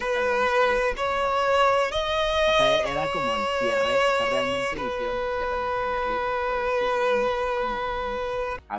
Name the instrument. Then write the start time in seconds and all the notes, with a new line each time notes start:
violin
0.00 B4
0.97 C#5
1.91 D#5
2.85 C#5
4.77 B4